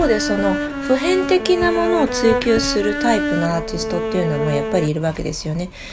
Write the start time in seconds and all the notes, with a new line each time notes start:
0.00 D4
0.70 C#4
1.37 A3
2.07 B3
2.45 C#4
2.79 D4
3.51 A3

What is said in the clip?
普遍的なものを追求するタイプのアーティストっていうのもやっぱりいるわけですよね。